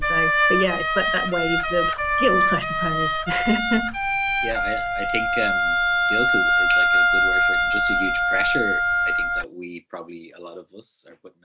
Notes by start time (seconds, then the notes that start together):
0.01 D5
0.66 D#5
1.31 F5
1.62 D#5
1.97 D5
2.61 D#5
3.25 F5
3.93 G5
4.54 F5